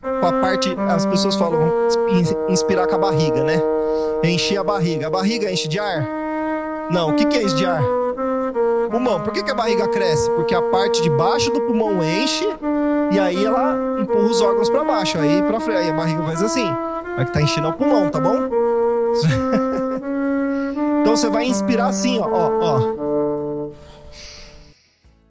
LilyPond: \new Staff \with { instrumentName = "bassoon" } { \time 4/4 \tempo 4 = 81 c'4 g4 ais4 dis4~ | dis1 | dis'4. d'8 c'8 b8 c'8 ais8 | gis4 ais2. |
dis'4 d'4 c'4 ais4 | dis'8 d'8 dis'4 e'4 f'8 e'8 | d'8 c'8 ais4 c'4 cis'4 | d'4 g4 a4 d4 | }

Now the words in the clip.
com a parte. As pessoas falam inspirar com a barriga, né? Encher a barriga. A barriga enche de ar? Não. O que, que é enche de ar? Pulmão. Por que, que a barriga cresce? Porque a parte de baixo do pulmão enche e aí ela empurra os órgãos para baixo. Aí, pra, aí a barriga faz assim. Mas que tá enchendo o pulmão, tá bom? então você vai inspirar assim, ó, ó, ó.